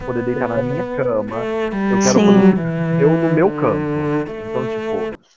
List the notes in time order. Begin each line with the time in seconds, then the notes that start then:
0.00 B3
1.30 A3
1.71 G3
2.14 F#3
2.56 E3
3.43 D3
4.26 A3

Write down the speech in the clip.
poder deitar na minha cama, eu quero Sim. poder eu no meu canto. Então, tipo,